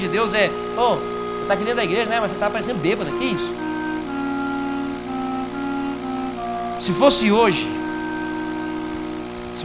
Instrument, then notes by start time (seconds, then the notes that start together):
clarinet
0.00 G#4
3.06 F4
3.54 D#4
4.03 C#4
5.02 C4
5.49 C#4
5.97 C4
6.33 A#3
6.84 F4
7.33 D#4